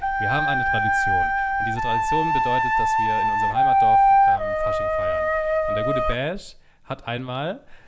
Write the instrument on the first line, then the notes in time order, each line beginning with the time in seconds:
flute
0.00 G5
1.75 A5
3.53 G5
4.37 D#5